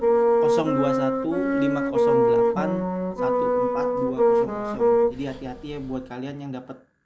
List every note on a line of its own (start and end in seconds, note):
0.00 0.63 A#3
0.63 1.27 C4
1.29 1.93 C#4
1.93 2.54 A#3
2.54 3.15 F#3
3.15 4.11 B3
4.16 4.45 A#3
4.45 4.77 G#3
4.77 5.09 A#3